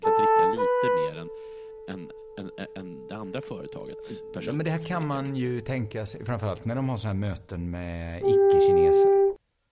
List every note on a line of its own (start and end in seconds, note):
0.03 0.57 A4
0.57 1.13 B4
1.13 8.20 A4
8.21 9.34 G4